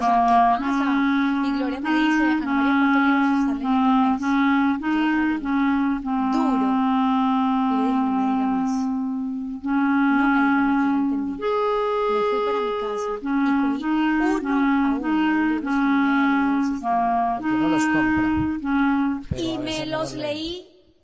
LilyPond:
\new Staff \with { instrumentName = "clarinet" } { \time 4/4 \tempo 4 = 100 ais4 cis'2 dis'4 | cis'2 c'4 cis'4 | dis'4 cis'4 c'2~ | c'1 |
cis'2. gis'4~ | gis'2 cis'4 dis'4 | cis'4 dis'4 cis'2 | ais4 dis'2 cis'4 | }